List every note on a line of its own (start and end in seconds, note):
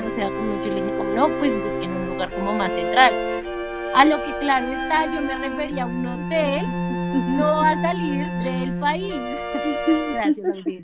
0.00 2.29 C3
0.00 2.30 E4
0.00 2.30 G4
0.00 2.26 C5
2.30 3.42 A3
2.30 4.57 F4
2.30 3.43 C5
2.30 3.43 F5
3.42 4.55 A#3
3.42 4.57 D5
3.42 5.69 G5
4.57 5.70 C4
4.57 5.68 E4
4.57 9.08 C5
5.68 9.10 F3
5.68 10.21 F4
5.68 9.09 A5
9.08 10.21 A#3
9.08 10.21 D5
9.08 10.21 F5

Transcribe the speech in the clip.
O sea, como yo le dije, como no, pues busquen un lugar como más central. A lo que claro está, yo me refería a un hotel, no a salir del país. Gracias,